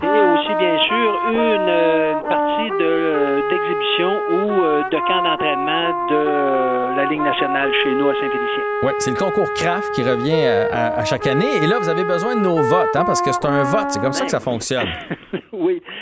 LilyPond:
\new Staff \with { instrumentName = "trombone" } { \time 4/4 \tempo 4 = 134 d'4 dis'4 f'4 dis'4~ | dis'4 d'4 g'4 gis'4~ | gis'2 fis'4 f'4 | fis'4 f'4 fis'2 |
f'8 fis'8 gis'2.~ | gis'2. ais'4 | dis'4 gis'2. | a'4 f'4 cis'2 | }